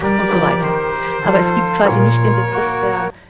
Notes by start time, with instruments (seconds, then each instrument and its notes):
0.00 double bass G3, trombone G4, saxophone A#4, trumpet D5
0.34 double bass F3
0.61 double bass D#3, trumpet C5
1.23 double bass F3, trombone F4, saxophone A4
1.87 double bass A#2, saxophone A#4, trumpet C#5
2.51 double bass A#3, trombone F#4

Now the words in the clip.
und so weiter. Aber es gibt quasi nicht den Begriff der